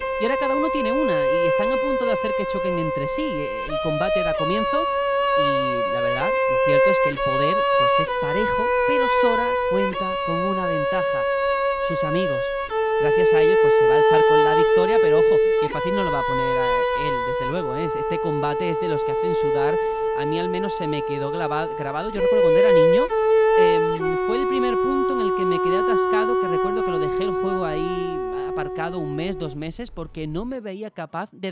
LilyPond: \new Staff \with { instrumentName = "violin" } { \time 4/4 \tempo 4 = 65 c''1 | dis''8. cis''2 c''4 cis''16~ | cis''8. b'2 cis''4~ cis''16~ | cis''4.~ cis''16 a'2~ a'16~ |
a'4 b'2 a'4~ | a'1 | b'4 a'4 fis'2~ | fis'1 | }